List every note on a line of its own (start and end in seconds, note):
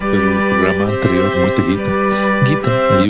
0.00 0.86 G3
0.00 3.06 G4
0.00 0.87 B4
0.00 0.87 D5
0.86 1.73 C4
0.86 1.76 C5
0.86 1.74 E5
1.74 2.61 G3
1.74 2.63 B4
1.74 2.62 D5
2.62 3.06 C4
2.62 3.06 C5
2.62 3.06 E5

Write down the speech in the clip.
pelo programa anterior, muita guita. Guita, aí